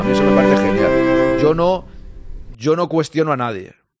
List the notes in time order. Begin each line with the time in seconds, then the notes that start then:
0.00 G3 D4 G4 B4
0.76 C3 E4 C5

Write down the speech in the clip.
A mí eso me parece genial. Yo no, yo no cuestiono a nadie.